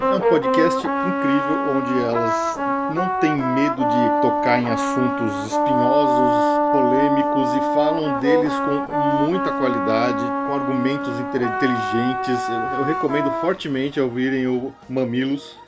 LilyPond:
\new Staff \with { instrumentName = "trombone" } { \time 4/4 \tempo 4 = 142 c'8 ais8 c'4 cis'2~ | cis'4 e'4 cis'4 fis'4 | e'4 d'2 cis'4~ | cis'4 d'2.~ |
d'2. cis'8 b8 | cis'4 d'4 cis'2~ | cis'2. fis'4~ | fis'2. e'4 | }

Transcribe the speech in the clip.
É um podcast incrível onde elas não têm medo de tocar em assuntos espinhosos, polêmicos e falam deles com muita qualidade, com argumentos inte- inteligentes. Eu, eu recomendo fortemente ouvirem o Mamilos.